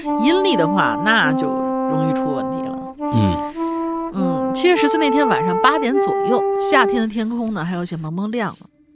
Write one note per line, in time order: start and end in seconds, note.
0.00 1.18 D4
1.18 2.94 C4
2.94 3.52 D4
3.52 4.11 E4
4.14 4.72 C4
4.72 5.88 A4
5.88 7.05 G4